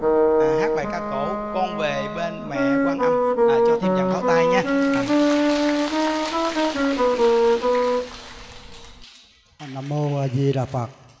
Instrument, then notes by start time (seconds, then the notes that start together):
bassoon
0.00 D#3
0.81 G#3
2.53 C#4
2.97 B3
3.35 A#3
3.81 F#3
4.20 B3
4.62 C#4
5.06 D4
5.90 D#4
6.31 E4
6.55 D#4
6.73 C#4
6.96 B3
7.16 A#3
7.60 B3